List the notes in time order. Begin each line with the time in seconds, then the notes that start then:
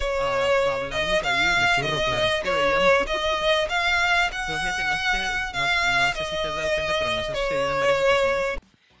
0.00 C#5
0.91 D#5
1.23 F5
1.82 D#5
2.44 C#5
3.06 D#5
3.69 F5
4.32 F#5
5.53 F5
6.14 D#5
7.34 C#5